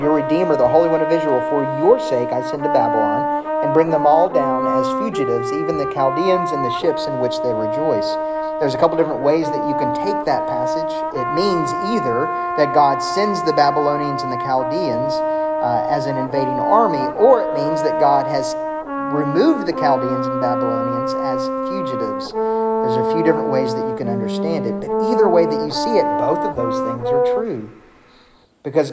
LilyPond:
\new Staff \with { instrumentName = "trombone" } { \time 4/4 \tempo 4 = 70 dis'2. d'4 | dis'8 d'8 c'4 g'4 f'4 | dis'2. d'4 | dis'4 f'2.~ |
f'4 dis'2 d'4 | dis'2 cis'4 c'4~ | c'2 a2 | g4 a4 d'4 c'8 b8 | }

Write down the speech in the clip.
your Redeemer, the Holy One of Israel, for your sake I send to Babylon and bring them all down as fugitives, even the Chaldeans and the ships in which they rejoice. There's a couple different ways that you can take that passage. It means either that God sends the Babylonians and the Chaldeans uh, as an invading army, or it means that God has removed the Chaldeans and Babylonians as fugitives. There's a few different ways that you can understand it, but either way that you see it, both of those things are true. Because